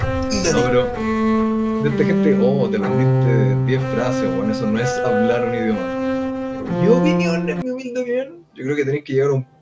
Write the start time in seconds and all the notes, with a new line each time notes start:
0.00 C4
0.47 B3
0.95 A3
1.90 G3
2.87 C3
3.81 C4
4.77 B3
5.71 C4
6.68 F3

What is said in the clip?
No, pero de esta gente, oh, te aprendiste 10 frases, bueno, eso no es hablar un idioma. En mi opinión, en mi humilde opinión, yo creo que tenéis que llegar a un